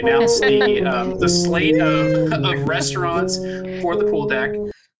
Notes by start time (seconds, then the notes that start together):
0.02 A#3
0.39 G#3
0.79 F#3
1.20 F3
1.58 D#3
2.35 C#3
3.13 F#3
3.90 G#3